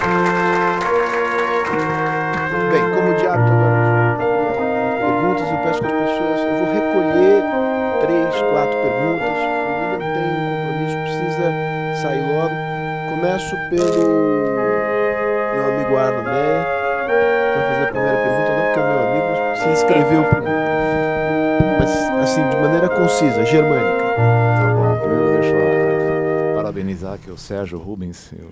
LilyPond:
<<
  \new Staff \with { instrumentName = "trumpet" } { \time 4/4 \tempo 4 = 72 c''4 cis''4 c''2 | ais'4 f''2 g''4~ | g''2 f''2 | g''1~ |
g''8 dis''2. f''8~ | f''8 g''4 gis''4 f''4.~ | f''8 g''2. f''8~ | f''4.~ f''16 dis''2~ dis''16 | }
  \new Staff \with { instrumentName = "horn" } { \time 4/4 a'4 ais'2 a'4 | f'4 ais'2.~ | ais'4 c''2 ais'4~ | ais'1~ |
ais'8 c''2. cis''8~ | cis''4. c''2 ais'8~ | ais'2~ ais'8 c''4. | ais'4. gis'8 g'2 | }
  \new Staff \with { instrumentName = "trombone" } { \time 4/4 f'2 fis'4 f'8 dis'8 | d'4. dis'8 f'8 d'8 dis'4~ | dis'2. d'4 | dis'1~ |
dis'4. gis'2~ gis'8~ | gis'8 ais'4 dis'2 d'8~ | d'8 dis'2.~ dis'8~ | dis'8 c'8 d'4 ais2 | }
  \new Staff \with { instrumentName = "tuba" } { \time 4/4 f4 ais4 dis4 f4 | ais,4 ais8 c'8 d'8 ais8 dis'4~ | dis'8 d'8 c'8 ais8 gis4 ais4 | dis1~ |
dis8 gis2. cis'8~ | cis'8 ais4 gis2 ais8~ | ais8 dis4 dis'8 d'8 c'8 ais8 gis8 | ais4 ais,4 dis2 | }
>>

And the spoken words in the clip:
Bem, como de hábito, agora nós vamos abrir as perguntas. Eu peço que as pessoas. Eu vou recolher três, quatro perguntas. O William tem um compromisso, precisa sair logo. Começo pelo meu amigo Arno Meyer. Vai fazer a primeira pergunta, não porque é meu amigo, mas porque se inscreveu primeiro. Mas, assim, de maneira concisa, germânica. Tá bom. Primeiro, deixa eu uh, parabenizar aqui o Sérgio Rubens.